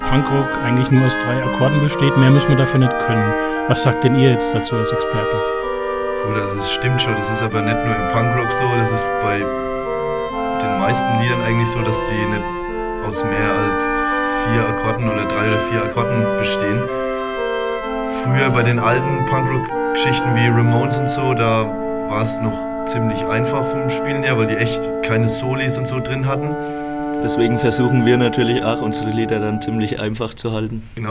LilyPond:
<<
  \new Staff \with { instrumentName = "flute" } { \time 4/4 \tempo 4 = 64 gis'8 ais'8 c''4 d''4 dis''8. f''16~ | f''4 dis''4 d''4 g''4 | f''4 g''8 f''8 e''4 f''8 g''8 | a''2 g''2 |
e''4 d''4 e''2 | a''4 g''4 f''4 e''4~ | e''1 | fis''1 | }
  \new Staff \with { instrumentName = "oboe" } { \time 4/4 dis'4 gis'8 c''8 ais'8 gis'8 g'4 | ais'2. b'8 c''8 | d''2 c''2~ | c''2 d''2 |
c''4 b'4 c''4. ais'8 | a'4 ais'4 a'2~ | a'1~ | a'1 | }
  \new Staff \with { instrumentName = "clarinet" } { \time 4/4 c'8 cis'8 dis'4 f'4 ais8 dis'8~ | dis'8 d'8 g'2. | a'4 g'2 c'4 | f'2 d'2 |
e'8 f'8 g'2 c'4 | f'8 e'8 d'2 cis'4~ | cis'1 | d'1 | }
  \new Staff \with { instrumentName = "bassoon" } { \time 4/4 gis,4 gis8 g8 f4 dis4 | ais4 dis4 b4 e'4 | d'8 c'8 b4 c'8 ais8 a8 g8 | f8 e8 f8 a8 ais4 b4 |
c'4 g4 c'8 ais8 a8 g8 | f4 ais8 e8 d4 a4~ | a1 | d1 | }
>>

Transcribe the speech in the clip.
Punkrock eigentlich nur aus drei Akkorden besteht. Mehr müssen wir dafür nicht können. Was sagt denn ihr jetzt dazu als Experten? Gut, also es stimmt schon. Das ist aber nicht nur im Punkrock so. Das ist bei den meisten Liedern eigentlich so, dass die nicht aus mehr als vier Akkorden oder drei oder vier Akkorden bestehen. Früher bei den alten Punkrock-Geschichten wie Ramones und so, da war es noch ziemlich einfach vom Spielen her, weil die echt keine Solis und so drin hatten. Deswegen versuchen wir natürlich auch, unsere Lieder dann ziemlich einfach zu halten. Genau,